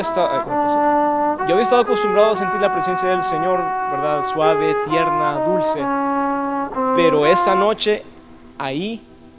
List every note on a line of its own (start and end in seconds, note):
0.00 0.47 E4
0.47 1.38 D4
1.38 1.84 F#4
1.86 2.32 G#4
2.33 4.41 F#4
4.41 4.87 G#4
4.89 5.33 F4
5.33 5.77 D#4
5.77 6.70 C#4
6.74 7.21 C4
7.21 7.67 F4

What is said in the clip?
estado, me pasé. Yo había estado acostumbrado a sentir la presencia del Señor, ¿verdad? Suave, tierna, dulce. Pero esa noche, ahí